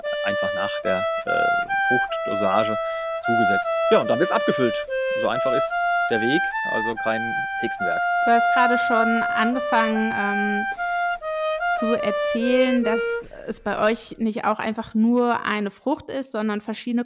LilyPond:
\new Staff \with { instrumentName = "clarinet" } { \time 4/4 \tempo 4 = 145 d''2 e''4 f''4 | g''4 e''2~ e''8. f''16~ | f''8. e''4 d''2 c''16~ | c''8. e''4 f''4 g''4 a''16~ |
a''8. g''2 f''4~ f''16~ | f''2. d''4 | g''2 f''4 dis''4 | f''8 dis''8 d''4 c''4 ais'4 | }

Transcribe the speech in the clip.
einfach nach der äh, Fruchtdosage zugesetzt. Ja, und dann wird's abgefüllt. So einfach ist der Weg, also kein Hexenwerk. Du hast gerade schon angefangen, ähm, zu erzählen, dass es bei euch nicht auch einfach nur eine Frucht ist, sondern verschiedene